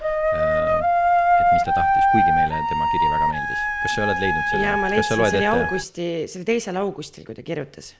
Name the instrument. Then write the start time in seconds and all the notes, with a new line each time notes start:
flute
0.00 D#5
0.81 F5
1.65 G5
2.49 A#5
3.32 G#5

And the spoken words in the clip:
äh,, et mis ta tahtis, kuigi meile tema kiri väga meeldis. kas sa oled leidnud selle? ja ma leidsin, see oli ette? augusti, see oli teisel augustil, kui ta kirjutas.